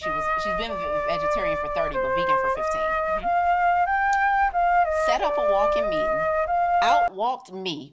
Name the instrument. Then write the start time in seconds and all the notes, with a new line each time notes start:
flute
0.01 D#5
0.68 D5
1.93 C5
2.55 D#5
3.21 F5
3.86 G5
4.52 F5
4.84 D#5
5.20 D5
5.82 D#5
6.47 F5